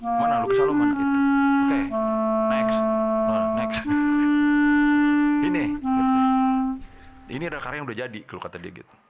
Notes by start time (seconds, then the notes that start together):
0.00 A#3
0.45 G4
0.70 D4
0.92 C#4
1.88 A3
3.84 D4
5.81 C4